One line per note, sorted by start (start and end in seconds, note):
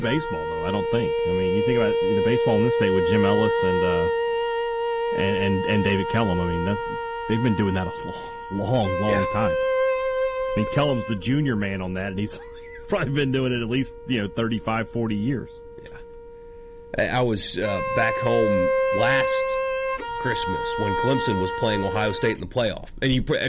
0.00 8.82 A#4
8.82 11.17 C5
11.17 17.63 A#4
17.63 19.98 C5
19.99 22.35 A#4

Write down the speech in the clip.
baseball though? I don't think. I mean, you think about the baseball in this state with Jim Ellis and uh, and and and David Kellum. I mean, that's they've been doing that a long, long, long Yeah. time. I mean, Kellum's the junior man on that, and he's he's probably been doing it at least you know 35, 40 years. yeah. I was uh, back home last Christmas when Clemson was playing Ohio State in the playoff, and you. I